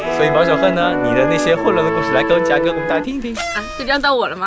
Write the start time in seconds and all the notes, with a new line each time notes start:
0.00 E3 B3 G#4 E5
0.39 C#4
0.76 B2 D4 F#4 D5
1.15 G#4
1.53 A2 E4 A4 C#5
2.27 E3 B4
2.67 G#4
2.85 D4